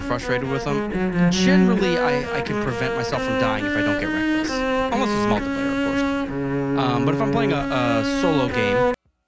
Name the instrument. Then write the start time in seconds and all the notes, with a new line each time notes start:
cello
0.00 C#4
0.22 B3
0.45 A#3
0.67 G#3
0.93 F#3
1.13 F3
1.32 F#3
1.79 B3
2.23 A#3
2.47 G#3
2.68 A#3
3.14 C4
3.59 D4
4.02 D#4
4.47 C4
4.93 G#3
5.38 C#4
6.29 C#3
7.59 C#4
8.51 B3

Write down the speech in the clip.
frustrated with them. Generally, I, I can prevent myself from dying if I don't get reckless, unless it's multiplayer, of course. Um, but if I'm playing a, a solo game,